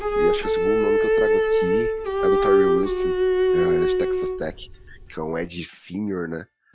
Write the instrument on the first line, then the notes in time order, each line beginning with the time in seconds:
viola
0.00 G#4
0.42 A4
2.05 G4
2.83 F#4